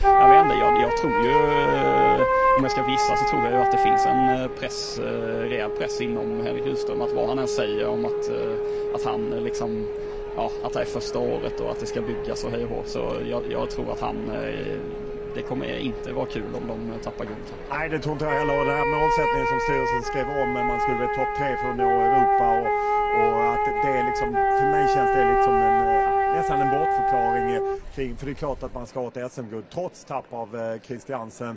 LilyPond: \new Staff \with { instrumentName = "flute" } { \time 4/4 \tempo 4 = 69 g'8 gis'8 ais'4 gis'8 c''8 gis'4 | g'4 gis'2.~ | gis'1~ | gis'1~ |
gis'1~ | gis'4 ais'2 gis'4~ | gis'4 g'4 gis'2 | g'1 | }